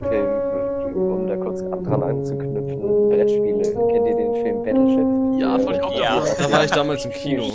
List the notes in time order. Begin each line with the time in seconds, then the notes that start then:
0.01 C#4
0.93 F#3
1.87 C#3
2.80 G#3
3.75 A#3
4.70 C4
5.62 C#4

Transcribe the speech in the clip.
Film, äh, um da kurz an- dran anzuknüpfen, Brettspiele, kennt ihr den Film Battleship? ja, das wollte ich auch Ja. sagen. da war ich damals im Die Kino.